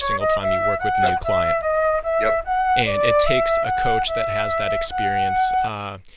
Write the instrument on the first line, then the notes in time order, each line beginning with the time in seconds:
flute
0.00 C#5
0.19 D#5
0.41 E5
0.79 F#5
1.24 E5
1.61 D#5
2.03 E5
2.44 F#5
2.85 D5
3.25 E5
3.64 F#5
4.07 E5
4.89 F#5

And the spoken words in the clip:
single time you work with a yep. new client. Yep and it takes a coach that has that experience uh,